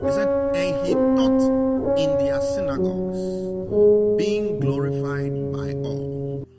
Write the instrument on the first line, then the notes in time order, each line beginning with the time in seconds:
tuba
0.02 C#4
0.89 C4
1.84 C#4
2.76 F#3
3.70 G#3
4.59 C#3